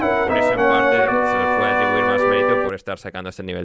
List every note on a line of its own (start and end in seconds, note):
0.00 0.28 C#4
0.00 0.27 E4
0.00 0.30 A#4
0.00 0.28 F#5
0.28 0.55 B3
0.28 0.55 D#4
0.28 0.57 B4
0.28 0.56 E5
0.55 1.09 A#3
0.55 0.95 C#4
0.55 1.11 C#5
0.55 1.07 F#5
0.96 2.17 F#4
1.07 2.69 B3
1.07 2.69 B4
1.07 2.69 D5
2.18 2.69 G4